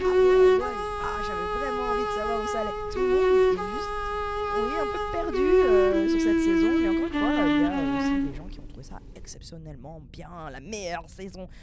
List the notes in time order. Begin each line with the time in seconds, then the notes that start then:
0.00 F#4
0.60 G#4
2.95 F#4
3.57 G#4
5.33 F#4
5.92 E4
7.12 D4
7.70 C#4